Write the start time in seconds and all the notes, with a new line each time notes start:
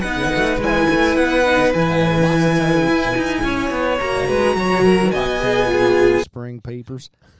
0.00 B3 D#4 B4 F#5
0.34 A3
0.57 G#3 E4
0.63 G#5
0.90 A3
1.16 B3 F#5
1.45 D#4
1.73 E3 E4 G#5
2.87 E4
3.16 D#4
3.43 C#4 C#5
3.70 B3
3.99 A#3 F#4 A#5
4.27 G#3 B4
4.55 F#3 C#5
4.84 A#4
5.11 B3 D#5 G#5
5.39 G#4
5.67 F4 G#4